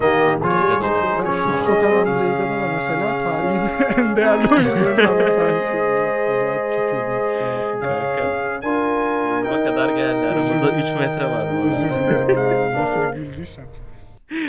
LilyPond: <<
  \new Staff \with { instrumentName = "trumpet" } { \time 4/4 \tempo 4 = 146 dis''4 cis''4 c''4 cis''4 | dis''4 f''2.~ | f''2~ f''16 gis''4 fis''8 e''16~ | e''16 dis''2.~ dis''8.~ |
dis''2. f''4~ | f''4 gis''2 g''4~ | g''1~ | g''2 f''2 | }
  \new Staff \with { instrumentName = "horn" } { \time 4/4 g'4 gis'2.~ | gis'1~ | gis'2.~ gis'16 cis''8.~ | cis''16 c''2.~ c''8.~ |
c''2. cis''4~ | cis''4 ais'2.~ | ais'1~ | ais'4 c''2 ais'8 gis'8 | }
  \new Staff \with { instrumentName = "trombone" } { \time 4/4 ais4 f'4 dis'4 cis'4~ | cis'8 c'8 cis'2.~ | cis'2~ cis'16 dis'4 g'8.~ | g'16 gis'2.~ gis'8.~ |
gis'1~ | gis'4 f'2 dis'4~ | dis'1~ | dis'2. d'4 | }
  \new Staff \with { instrumentName = "tuba" } { \time 4/4 dis4 f8 g8 gis8 fis8 f8 cis8 | gis4 cis2.~ | cis16 cis'2 c'4 ais8.~ | ais16 gis2.~ gis8.~ |
gis2. cis4 | cis'4 d'2 dis'4~ | dis'4 dis2. | dis'8 d'8 c'8 ais8 gis4 ais4 | }
>>